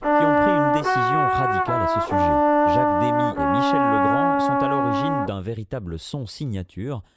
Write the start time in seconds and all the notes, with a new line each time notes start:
0.03 D4
0.84 F#4
1.67 E4
2.10 D4
3.34 C#4